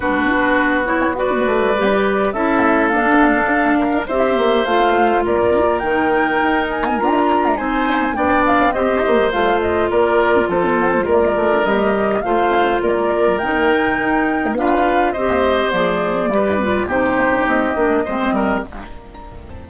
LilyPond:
<<
  \new Staff \with { instrumentName = "flute" } { \time 4/4 \tempo 4 = 103 b'4. cis''8 d''2 | e''4 f''2 e''4 | f''4 d''4 g''4. gis''8 | ais''4 gis''4 g''8 f''8 dis''4 |
f''8 dis''8 d''4 c''4 d''4 | dis''4 f''4 d''4 g''4~ | g''4 f''4 dis''4 d''4~ | d''4 c''4 dis''2 | }
  \new Staff \with { instrumentName = "oboe" } { \time 4/4 fis'2 b'2 | a'2~ a'8 ais'8 c''4~ | c''4 ais'2.~ | ais'4 c''4 d''4 c''4~ |
c''4 ais'4 a'4 ais'4~ | ais'4 c''4 ais'2~ | ais'4 b'4 c''2 | b'4 g'2 c''8 ais'8 | }
  \new Staff \with { instrumentName = "clarinet" } { \time 4/4 d'4. e'8 fis'4 g'4 | e'4 d'2 g'4 | f'2 dis'2 | f'4 dis'4 d'4 g'4 |
f'1 | g'4 f'2 dis'4~ | dis'4 f'4 g'4 gis'4 | g'8 f'8 dis'4. d'8 c'4 | }
  \new Staff \with { instrumentName = "bassoon" } { \time 4/4 b2~ b8 a8 g4 | cis'4 d'2 c'8 ais8 | a4 ais4 dis4 dis'4 | d'4 c'4 b4 c'8 ais8 |
a4 ais4 f4 ais8 a8 | g4 a4 ais4 dis4 | dis'4 d'4 c'4 f4 | g4 c4 c'8 ais8 gis8 g8 | }
>>